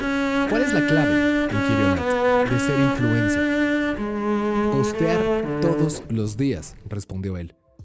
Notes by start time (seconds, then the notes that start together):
0.00 C#4
0.51 D4
1.52 C#4
1.97 B3
2.48 C#4
2.98 D4
3.97 G#3
4.94 A3
5.43 D3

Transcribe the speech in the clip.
¿Cuál es la clave, inquirió Nat, de ser influencer? Postear todos los días, respondió él.